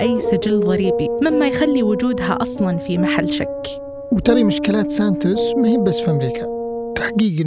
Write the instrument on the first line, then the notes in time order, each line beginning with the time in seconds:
tuba
0.00 B3
0.23 A#3
0.41 G#3
0.83 A#3
1.29 B3
2.55 C#4
2.96 D4
3.38 C#4
4.25 D4
5.33 A#3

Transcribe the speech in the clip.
أي سجل ضريبي مما يخلي وجودها أصلا في محل شك. وترى مشكلات سانتوس ما هي بس في أمريكا. تحقيق